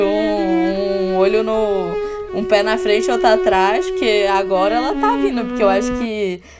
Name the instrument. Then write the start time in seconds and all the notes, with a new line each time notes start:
viola
0.00 D#4
0.36 E4
0.75 F#4
1.53 G#4
2.28 F#4
4.54 D#4
4.92 C#4
5.32 B3